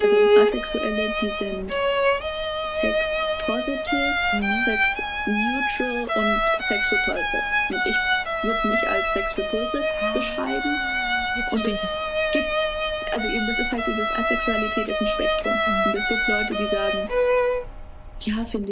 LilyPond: \new Staff \with { instrumentName = "violin" } { \time 4/4 \tempo 4 = 109 gis'4 dis''2 cis''4 | dis''2. f''4 | g''4 gis''2 e''4 | fis''4 gis''4 fis''4 e''4~ |
e''4 dis''2 fis''4~ | fis''4 dis''2. | fis''4 e''2 dis''4 | e''4 fis''4 dis''4 b'4 | }